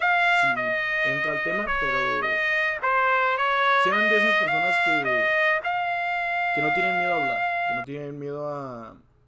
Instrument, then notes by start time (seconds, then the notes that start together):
trumpet
0.00 F5
0.56 D#5
1.66 C#5
2.21 D#5
2.82 C5
3.37 C#5
3.91 D#5
4.47 F5
5.04 D#5
5.64 F5